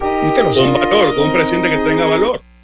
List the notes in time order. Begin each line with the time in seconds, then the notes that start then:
0.00 D#4 G4 A#4 D#5
0.55 D4 F4
1.15 C4 D#4
1.71 G#4